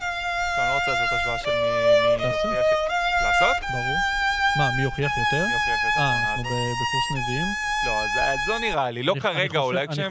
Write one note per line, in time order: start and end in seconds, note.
0.00 1.43 F5
1.44 2.15 D5
2.18 2.89 D#5
2.89 3.60 F5
3.61 5.01 G5
5.01 6.44 G#5
6.44 7.15 A#5
7.15 8.74 G#5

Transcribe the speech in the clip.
טוב, אני לא רוצה לעשות השוואה של מי מי. יוכיח... לעשות? ברור. מה, מי יוכיח יותר? מי יוכיח יותר אה, אנחנו הזאת? בקורס נביאים. לא, אז- אז לא נראה לי, לא אני- אני כרגע, חושב- אולי אני כשהם...